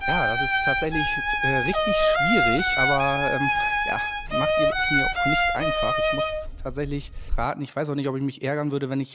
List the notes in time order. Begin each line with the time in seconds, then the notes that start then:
0.00 G5
0.91 G#5
1.73 D#5
2.15 F5
2.58 F#5
2.98 G#5
4.30 D#5
4.71 F#5
5.15 F5
5.59 D#5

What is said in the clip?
Ja, das ist tatsächlich äh, richtig schwierig, aber ähm, ja, macht ihr es mir auch nicht einfach. Ich muss tatsächlich raten, ich weiß auch nicht, ob ich mich ärgern würde, wenn ich